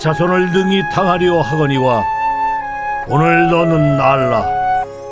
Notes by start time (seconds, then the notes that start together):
0.00 G#5
1.73 A5
2.61 G#5
3.08 F#5
3.55 E5
4.40 F#5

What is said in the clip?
자손을 능히 당하리오 하거니와 오늘 너는 알라.